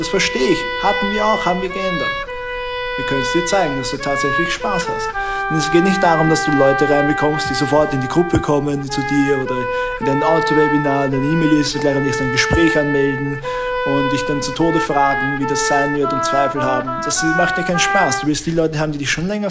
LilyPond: \new Staff \with { instrumentName = "oboe" } { \time 4/4 \tempo 4 = 105 b'2. cis''4 | b'2. cis''4 | b'8 a'8 g'2.~ | g'2.~ g'8 gis'8~ |
gis'8 b'4 a'2 b'8~ | b'8 a'2. b'8~ | b'4. a'8 gis'4 a'4 | e'4 d'8 e'8 fis'4 g'4 | }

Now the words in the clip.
Das verstehe ich. Hatten wir auch, haben wir geändert. Wir können es dir zeigen, dass du tatsächlich Spaß hast. Denn es geht nicht darum, dass du Leute reinbekommst, die sofort in die Gruppe kommen, die zu dir oder in dein Auto-Webinar, deine E-Mail-Liste gleich am nächsten ein Gespräch anmelden und dich dann zu Tode fragen, wie das sein wird und Zweifel haben. Das macht dir keinen Spaß. Du willst die Leute haben, die dich schon länger